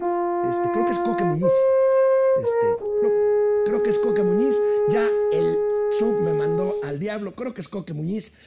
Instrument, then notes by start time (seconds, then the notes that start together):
horn
0.00 F4
1.41 C5
2.43 A#4
2.80 G#4